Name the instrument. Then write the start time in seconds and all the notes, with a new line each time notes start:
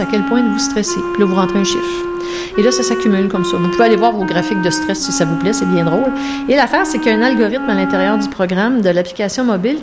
clarinet
0.00 C#4
0.84 F4
2.50 F#4
3.31 F4
4.17 D#4
4.99 C#4
6.70 D#4
7.52 C#4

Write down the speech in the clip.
à quel point vous stressez. Puis là, vous rentrez un chiffre. Et là, ça s'accumule comme ça. Vous pouvez aller voir vos graphiques de stress si ça vous plaît, c'est bien drôle. Et l'affaire, c'est qu'il y a un algorithme à l'intérieur du programme de l'application mobile